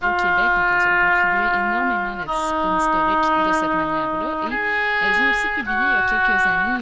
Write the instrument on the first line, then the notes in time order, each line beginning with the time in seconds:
oboe
0.01 F4
2.26 D#4
4.50 G#4
5.66 F#4